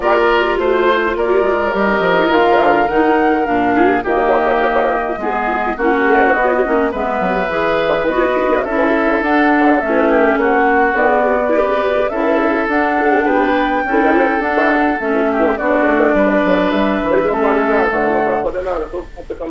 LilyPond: <<
  \new Staff \with { instrumentName = "flute" } { \time 4/4 \tempo 4 = 104 d''4 c''4 d''4 dis''4 | f''4 fis''4 f''4 dis''4~ | dis''2 fis''4 dis''4 | e''2 dis''4 e''4 |
fis''4 e''4 fis''4 d''4~ | d''4 e''4 fis''4 g''4~ | g''4 fis''4 e''4 d''4~ | d''4 e''2 fis''4 | }
  \new Staff \with { instrumentName = "oboe" } { \time 4/4 ais'4 c''4 ais'2~ | ais'2~ ais'8 gis'8 g'4~ | g'4 gis'4 fis'2 | b'2. a'4~ |
a'4. g'8 fis'2 | b'4 a'2 b'4 | a'2~ a'8 g'8 fis'4 | b'2 a'2 | }
  \new Staff \with { instrumentName = "clarinet" } { \time 4/4 f'2. g'4 | f'4 dis'4 d'4 ais4~ | ais4 b4 cis'4 b8 cis'8 | b4 gis'4 fis'4 e'4 |
d'4 cis'2 b4 | g'4 e'4 d'2 | e'4 d'4 cis'4 d'4~ | d'2 cis'4 a4 | }
  \new Staff \with { instrumentName = "bassoon" } { \time 4/4 ais4 a4 ais8 gis8 g8 f8 | dis8 d8 dis4 ais,4 dis4~ | dis4 gis4 ais4 b8 ais8 | gis8 fis8 e4 b4 cis'4 |
d'4 a4 ais4 b4~ | b4 cis'4 d'4 b4 | cis'4 d'4 a4 b8 a8 | g8 fis8 g8 e8 a4 d4 | }
>>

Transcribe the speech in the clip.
vai destruir, destruir, destruir casa, destruir coisas. E, e não vão estar preparados por quê? Porque o dinheiro, ao invés de eles investir para poder criar condições para ter, eh, ou, ter ou, de base muito forte para aguentar esse catástrofe, eles não fazem nada, não estão fazendo nada, só estão pensando